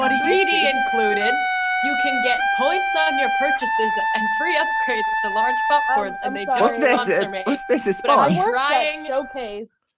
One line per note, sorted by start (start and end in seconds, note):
0.00 1.19 G5
1.19 2.38 F#5
2.38 3.58 G5
3.60 5.99 A5
5.99 9.58 G5